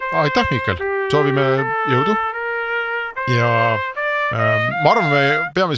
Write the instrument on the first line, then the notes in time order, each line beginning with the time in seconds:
trumpet
0.00 C5
0.79 G4
1.57 A4
2.33 A#4
3.15 C5
3.95 D5
4.37 D#5
4.70 F5